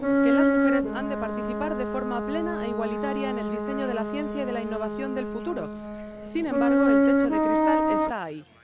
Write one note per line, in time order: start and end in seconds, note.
0.00 0.82 C#4
0.82 6.45 G#3
6.49 7.28 C#4
7.28 8.10 D#4